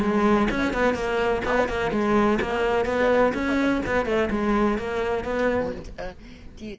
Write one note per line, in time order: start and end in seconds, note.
0.00 0.48 G#3
0.50 0.73 C#4
0.73 0.94 B3
0.94 1.41 A#3
1.44 1.68 B3
1.68 1.91 A#3
1.91 2.39 G#3
2.41 2.85 A#3
2.85 3.32 B3
3.34 3.81 C#4
3.86 4.05 B3
4.05 4.29 A3
4.30 4.78 G#3
4.78 5.24 A#3
5.24 5.71 B3